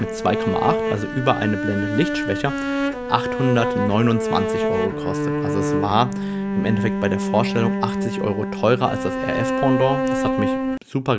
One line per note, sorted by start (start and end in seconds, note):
0.00 0.97 A3
0.97 2.44 D4
2.45 2.92 C#4
2.92 3.91 B3
3.91 4.90 A3
4.90 5.88 D3
5.91 8.84 G3
8.84 10.77 C4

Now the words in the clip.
mit 2,8, also über eine Blende Lichtschwächer, 829 Euro gekostet. Also es war im Endeffekt bei der Vorstellung 80 Euro teurer als das RF-Pendant. Das hat mich super